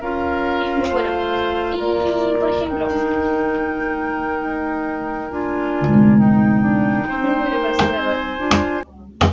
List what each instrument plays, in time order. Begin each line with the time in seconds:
0.00 bassoon C#4, clarinet F4, oboe A#4, flute F5
0.89 bassoon A3, oboe C5
1.76 bassoon A#3, oboe A#4, flute D5
2.66 bassoon D#3, clarinet D#4, flute G5
4.42 bassoon D#4
5.31 bassoon D4, clarinet F4, flute G#5
6.18 bassoon D#4, clarinet D#4, flute G5
6.62 bassoon D4
7.08 bassoon C4, oboe C5
7.50 bassoon A#3
7.95 bassoon C4, flute G#5
8.38 bassoon D4, clarinet F4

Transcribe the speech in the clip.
es muy buena. Y, por ejemplo, es muy buena para ser verdad.